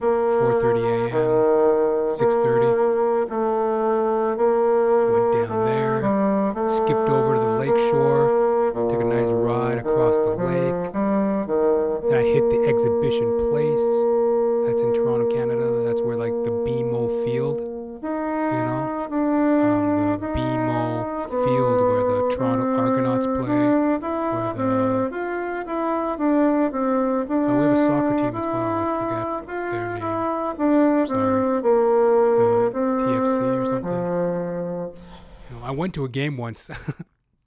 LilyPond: \new Staff \with { instrumentName = "bassoon" } { \time 4/4 \tempo 4 = 55 ais4 dis4 ais4 a4 | ais4 a8 g8 a4 ais4 | ais,4 dis8 f8 g8 dis8 ais4~ | ais1~ |
ais8 dis'4 d'4 dis'4 b8~ | b8 c'4 d'8 e'8 c'8 f'8 e'8 | d'8 c'8 d'4 e'4 f'8 e'8 | d'8 c'8 ais4 c'4 f4 | }